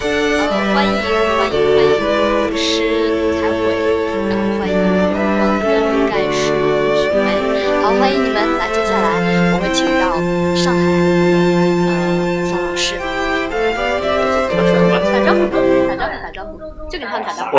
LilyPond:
<<
  \new Staff \with { instrumentName = "violin" } { \time 4/4 \tempo 4 = 120 fis''4 e''2 d''4~ | d''4 cis''2.~ | cis''4~ cis''16 d''4 e''4.~ e''16~ | e''16 d''2.~ d''8.~ |
d''16 e''2 f''4 g''8.~ | g''16 a''2.~ a''8.~ | a''2 g''4 f''4 | e''4 d''2 c''4 | }
  \new Staff \with { instrumentName = "violin" } { \time 4/4 d''2 cis''4 a'4 | b'4 a'2.~ | a'2~ a'16 b'4 a'8 g'16~ | g'16 fis'2 g'4.~ g'16~ |
g'4~ g'16 c''2~ c''8.~ | c''1~ | c''2.~ c''8 d''8~ | d''8 c''4. b'4 g'4 | }
  \new Staff \with { instrumentName = "viola" } { \time 4/4 a'4 b'4 a'8 g'8 fis'4 | e'1~ | e'4~ e'16 d'2 cis'8.~ | cis'16 a2 b8 c'8 d'8 b16~ |
b16 c'8 e'8 a'2 e'8.~ | e'16 f'2.~ f'8.~ | f'2 g'4 a'8 g'8~ | g'4 a'4 g'8 f'8 e'4 | }
  \new Staff \with { instrumentName = "cello" } { \time 4/4 d'4 g4 a4 d4 | gis4 a2.~ | a16 g4 fis4 g4 a8.~ | a16 d2 g8 a8 b8 g16~ |
g16 c'8 b8 a8 g8 f4 c'8.~ | c'16 f2.~ f8.~ | f4 f'4 e'4 a8 b8 | c'4 f4 g4 c4 | }
>>